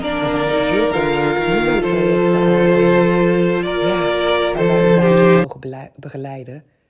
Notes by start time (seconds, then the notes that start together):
0.00 A#3 D4 A#4 D5
0.47 D#4
0.90 D3 F4 F5
1.38 D#3
1.80 F3 A4 C5
3.63 A#3 A#4 D5
4.56 F3 A4 C5
5.01 D#4 G4